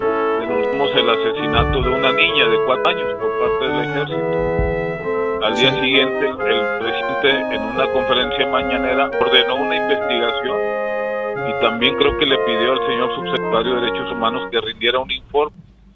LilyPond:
<<
  \new Staff \with { instrumentName = "trumpet" } { \time 4/4 \tempo 4 = 132 a'4 e''2 d''4 | e''4 cis''4 b'4 cis''4 | fis''4 e''2. | g''4 dis''4 f''4 g''4 |
gis''2 f''2 | g''4 gis''4 f''4 dis''4~ | dis''4 f''4 cis''4 dis''4 | cis''4 c''4 ais'2 | }
  \new Staff \with { instrumentName = "horn" } { \time 4/4 e'4. b'4 a'4. | b'4 a'4 b'4 a'4~ | a'4 gis'2 a'4 | g'2 c''4 cis''4 |
dis''8 cis''8 c''4 cis''2~ | cis''4 dis''4. cis''8 c''4~ | c''4 cis''4 f'4 c''4 | ais'4 a'4 ais'2 | }
  \new Staff \with { instrumentName = "trombone" } { \time 4/4 cis'4 b4 cis'4 fis'4 | e'1 | d'8 cis'8 b2 c'4 | d'4 c'8 dis'8 gis'4 fis'8 f'8 |
dis'4 gis'2. | ais'4 gis'2.~ | gis'2 ais'4 f'4~ | f'4. dis'8 cis'2 | }
  \new Staff \with { instrumentName = "tuba" } { \time 4/4 a4 gis4 a4 d4 | gis4 a4 gis4 a4 | d4 e2 a4 | b4 c'4 gis4 ais4 |
c'4 ais8 gis8 cis'4 c'4 | ais4 c'4 cis'4 gis4~ | gis4 cis8 cis'8 c'8 ais8 a4 | ais4 f4 fis2 | }
>>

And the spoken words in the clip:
denunciamos el asesinato de una niña de cuatro años por parte del ejército. Al día siguiente el, presidente en una conferencia mañanera ordenó una investigación y también creo que le pidió al señor subsecretario de Derechos Humanos que rindiera un informe.